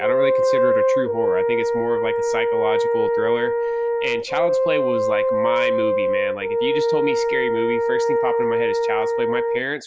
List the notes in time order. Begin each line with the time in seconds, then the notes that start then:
0.00 C5
1.05 A#4
4.28 C5
6.40 A#4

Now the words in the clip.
I don't really consider it a true horror. I think it's more of like a psychological thriller. And Child's Play was like my movie, man. Like if you just told me scary movie, first thing popping in my head is Child's Play. My parents,